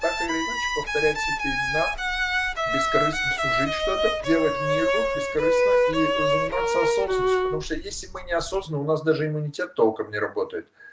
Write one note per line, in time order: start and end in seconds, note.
0.00 0.28 A5
0.28 0.84 B5
0.86 1.14 G#5
1.15 1.38 A5
1.38 1.95 G#5
1.97 2.54 F#5
2.56 3.12 E5
3.12 3.38 F#5
3.38 3.66 E5
3.66 4.22 D#5
4.23 5.37 C#5
5.38 5.93 B4
5.93 6.49 C#5
6.51 7.06 A#4
7.06 7.63 F#4